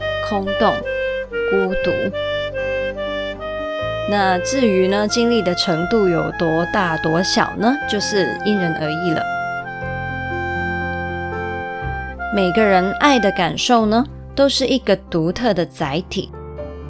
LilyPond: \new Staff \with { instrumentName = "clarinet" } { \time 4/4 \tempo 4 = 143 dis''4 d''4 c''4 ais'4 | c''4 d''4 c''4 d''4 | dis''2 c''2 | f''2. gis''4~ |
gis''2 g''4 gis''4 | g''4 f''2 g''4~ | g''1~ | g''4 f''2 g''4 | }